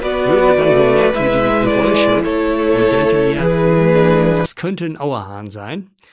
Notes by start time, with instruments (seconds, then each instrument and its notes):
0.00 cello B3, viola F#4, violin B4 D5
0.57 cello A3
1.13 cello G#3, viola E4, violin E5
1.65 violin D5
2.23 cello A3, violin A4 C#5
3.37 cello E3, violin G#4 B4
3.93 viola D4